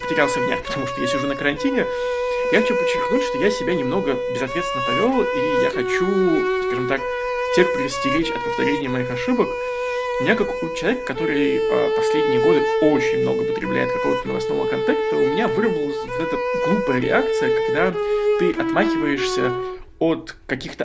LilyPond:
\new Staff \with { instrumentName = "violin" } { \time 4/4 \tempo 4 = 97 b'4 cis''4. b'4.~ | b'2.~ b'16 cis''8.~ | cis''16 b'4 fis'2 b'8.~ | b'8. cis''8 ais'4 b'4.~ b'16~ |
b'2 a'2~ | a'2 b'4 a'4~ | a'2 b'4. a'8~ | a'4 gis'4 e'4 fis'4 | }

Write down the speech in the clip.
потерялся в днях, потому что я сижу на карантине. Я хочу подчеркнуть, что я себя немного безответственно повел, и я хочу, скажем так, всех предостеречь от повторения моих ошибок. У меня, как у человека, который э, последние годы очень много потребляет какого-то новостного контента, у меня выработалась вот эта глупая реакция, когда ты отмахиваешься от каких-то